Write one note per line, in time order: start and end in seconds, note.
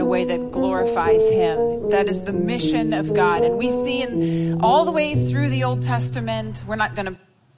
0.00 0.51 B3
0.54 0.76 C4
0.76 1.02 A#3
1.04 1.55 A3
1.55 1.80 A#3
1.82 2.07 G#3
2.07 2.32 F#3
2.32 2.58 F3
2.58 3.07 D#3
3.07 3.33 G#3
3.36 3.61 A#3
3.61 4.12 B3
4.12 4.61 E3
4.61 5.12 F#3
5.12 6.15 B2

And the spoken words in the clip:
a way that glorifies Him. That is the mission of God. And we see in all the way through the Old Testament, we're not going to